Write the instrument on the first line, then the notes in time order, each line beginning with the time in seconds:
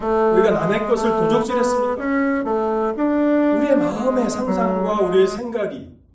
bassoon
0.00 A3
0.48 G#3
0.95 A3
1.48 B3
1.97 C#4
2.44 A3
2.96 D4
3.93 G#3
4.46 F#3
4.93 G#3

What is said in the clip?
우리가 남의 것을 도적질했습니까? 우리의 마음의 상상과 우리의 생각이